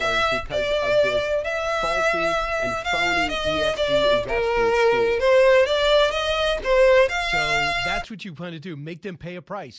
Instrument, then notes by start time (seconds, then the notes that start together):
violin
0.00 E5
0.50 D5
1.44 E5
2.84 F5
3.28 D#5
3.76 D5
4.28 A#4
5.19 C5
5.66 D5
6.11 D#5
6.64 C5
7.08 F5